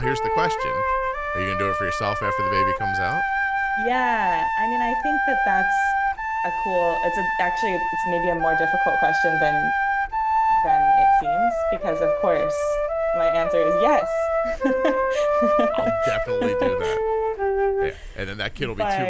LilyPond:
\new Staff \with { instrumentName = "flute" } { \time 4/4 \tempo 4 = 107 a'4 c''4 d''2 | c''4 g''2 a''4~ | a''4 g''2 a''4~ | a''2. g''4~ |
g''2 a''4 g''4 | f''8 e''8 d''2 e''4 | d''4 e''4 c''4 d''4 | e''4 b'4 a'4 g'4 | }